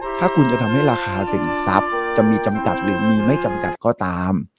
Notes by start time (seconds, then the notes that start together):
0.00 E4 G4 C5 A#5
0.64 F4 A5
1.26 D4 D5
1.90 A#3 G5
2.52 C4 E4 C5
3.14 F3 F4 G#5
3.47 G#4